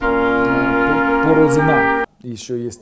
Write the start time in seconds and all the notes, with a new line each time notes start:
0.00 A#2 C#4 F4 A#4
1.05 A#3
1.57 G4